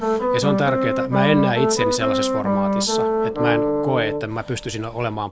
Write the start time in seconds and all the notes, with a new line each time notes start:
0.00 A3
0.19 B3
0.41 G3
0.63 C4
1.11 G3
1.53 A3
1.75 B3
1.99 C4
2.43 G3
2.86 A3
3.34 D3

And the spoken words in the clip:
Ja se on tärkeää. Mä en näe itseni sellaisessa formaatissa, että mä en koe, että mä pystyisin olemaan